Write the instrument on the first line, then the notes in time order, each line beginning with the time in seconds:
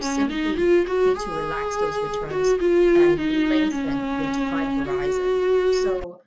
viola
0.00 C#4
0.29 D#4
0.57 F4
0.86 F#4
1.15 G#4
2.30 F#4
2.60 F4
3.17 D#4
3.71 C#4
4.85 F#4